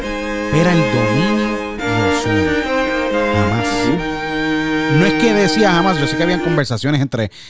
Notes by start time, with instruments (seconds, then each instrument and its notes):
0.00 cello G#3, viola D#4, violin C5 G#5
1.78 cello A#3, viola D4, violin A#4 F5
2.22 viola D#4, cello D#4, violin G5
2.45 cello D4
2.64 cello C4, violin C5
2.88 cello A#3
3.10 cello G#3, violin F5
3.52 cello A#3, viola D4, violin A#4
3.98 cello D#3, viola D#4, violin G5
5.73 cello D#4
6.39 cello D4, viola F4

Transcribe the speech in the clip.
ver al dominio y Osuna. Jamás no es que decía jamás, yo sé que habían conversaciones entre